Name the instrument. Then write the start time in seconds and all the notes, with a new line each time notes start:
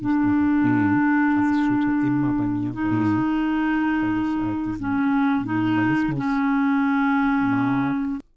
clarinet
0.00 D4
2.72 D#4
4.79 C#4
5.45 D#4
6.16 C#4